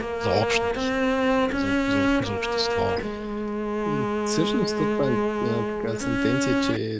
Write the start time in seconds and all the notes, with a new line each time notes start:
0.00 A#3
0.75 C4
1.51 C#4
2.23 A#3
3.01 G#3
6.00 C#4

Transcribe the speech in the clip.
за общност, за, за, за общество. Всъщност, то това е една така сентенция, че